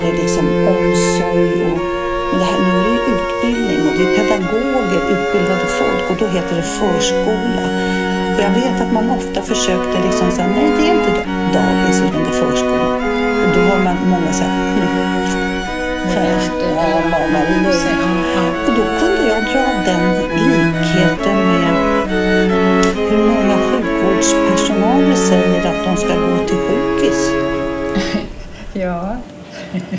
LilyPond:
<<
  \new Staff \with { instrumentName = "violin" } { \time 4/4 \tempo 4 = 68 c''2 cis''2 | fis''4 f''2 fis''4~ | fis''2~ fis''8. dis''4 f''16~ | f''8. fis''4 dis''4 f''4 fis''16~ |
fis''2. gis''4~ | gis''4 fis''2 gis''8 fis''8 | e''4 fis''8 e''8 dis''4 cis''4 | dis''2 cis''2 | }
  \new Staff \with { instrumentName = "violin" } { \time 4/4 a'2 ais'2~ | ais'8 c''8 cis''2~ cis''8. b'16~ | b'16 ais'2~ ais'8 fis'4 gis'16~ | gis'8. ais'4 fis'4 gis'4 ais'16~ |
ais'4.~ ais'16 b'2~ b'16 | cis''2 b'2 | cis''8 b'8 a'4 gis'8 fis'8 e'4 | a'4 gis'2. | }
  \new Staff \with { instrumentName = "viola" } { \time 4/4 f'1 | fis'4 gis'2 cis'4~ | cis'2~ cis'8. b4~ b16~ | b8. cis'4 b2 cis'16~ |
cis'4.~ cis'16 dis'4~ dis'16 e'4~ | e'2 dis'4 e'8 dis'8 | cis'4 dis'8 cis'8 c'4 cis'4~ | cis'4. c'8 e'2 | }
  \new Staff \with { instrumentName = "cello" } { \time 4/4 f2 ais2 | dis'4 cis'4 b4 ais8 gis8 | fis2~ fis8. b8 a8 gis16~ | gis8. fis4 b4 gis4 fis16~ |
fis4.~ fis16 b4~ b16 e'8 dis'8 | cis'8 b8 a4 b4 e4 | a8 gis8 fis4 gis4 a8 gis8 | fis4 gis4 cis2 | }
>>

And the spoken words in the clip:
det liksom omsorg och men det här, nu är det ju utbildning och det är pedagoger, utbildade folk och då heter det förskola. Och jag vet att man ofta försökte liksom säga nej det är inte da- dagis utan det är förskola. Och då var man många så här, "Hm, Modernt, eller bara ja. Och då kunde jag dra den likheten med hur många sjukvårdspersonaler säger att de ska gå till sjukis. Ja,